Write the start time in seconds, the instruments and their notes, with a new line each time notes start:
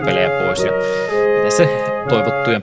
0.00 tuba C#3, trombone G#4, horn C#5, trumpet F5
0.56 tuba F#3, trombone A#4, trumpet D#5
1.07 tuba G#3, trombone G#4, horn C5
2.03 tuba C#3, horn C#5, trumpet F5